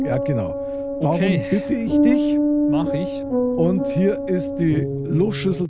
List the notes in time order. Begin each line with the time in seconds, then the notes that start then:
0.00 C#4
1.89 D4
2.83 C#4
3.30 B3
3.76 C#4
4.71 C#3